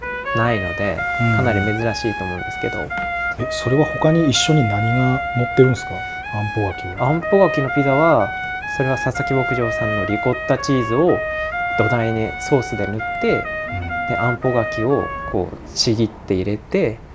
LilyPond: \new Staff \with { instrumentName = "trumpet" } { \time 4/4 \tempo 4 = 125 b'8 cis''8 dis''4 f''4 fis''8. gis''16~ | gis''4 fis''4 f''4 dis''4~ | dis''4 f''2. | fis''4 gis''4 fis''8 f''8 dis''4 |
f''4 fis''4 gis''4 f''4 | dis''4 f''8 dis''8 cis''4 dis''4 | f''4 fis''2 f''4 | dis''8 f''16 fis''16 f''4 dis''4 cis''4 | }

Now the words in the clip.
ないのでうん。かなり珍しいと思うんですけど、えそれは他に一緒に何が乗ってるんですか？あんぽ柿は。あんぽ柿のピザはそれは佐々木牧場さんのリコッタチーズを土台にソースで塗ってであんぽ柿をこうちぎって入れて